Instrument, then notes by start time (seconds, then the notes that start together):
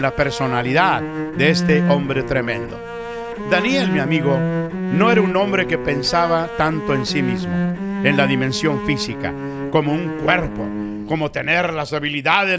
cello
0.00 A#3
0.65 D#3
1.35 F3
2.03 A#2
2.69 A#3
3.36 G#3
3.70 F#3
4.02 E3
4.72 F#3
5.37 B2
6.06 B3
6.39 A#3
6.72 G#3
7.09 F#3
7.40 F3
7.77 G3
8.44 G#3
9.08 C#3
9.74 D#3
10.45 G#2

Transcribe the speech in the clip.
la personalidad de este hombre tremendo. Daniel, mi amigo, no era un hombre que pensaba tanto en sí mismo, en la dimensión física, como un cuerpo, como tener las habilidades